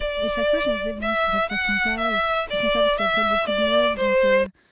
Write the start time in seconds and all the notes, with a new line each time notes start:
0.00 D5
1.01 E5
1.49 F#5
1.97 E5
2.50 D5
2.97 E5
3.46 D5
3.96 C5